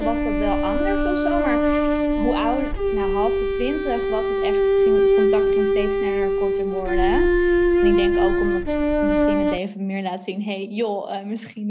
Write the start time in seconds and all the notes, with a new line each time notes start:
0.00 D4
2.75 G4
6.86 F4
8.65 D4